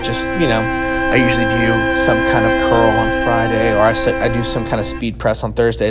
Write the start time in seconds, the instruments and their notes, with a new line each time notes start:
0.00 cello C4, viola E4, violin C5 G5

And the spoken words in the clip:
Just you know, I usually do some kind of curl on Friday, or I I do some kind of speed press on Thursday.